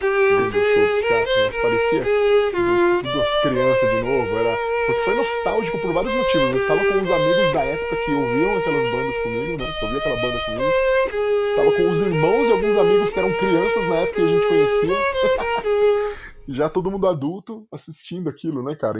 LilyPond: \new Staff \with { instrumentName = "violin" } { \time 4/4 \tempo 4 = 119 g'4 gis'4 ais'8 c''8 ais'4 | gis'4 f'4 d''4 c''4 | ais'1 | c''4 g'4 c''4 ais'4~ |
ais'2. dis''4~ | dis''4 c''4 gis'2 | ais'4 gis'4 ais'2 | gis'4. cis''8 c''8 ais'8 gis'4 | }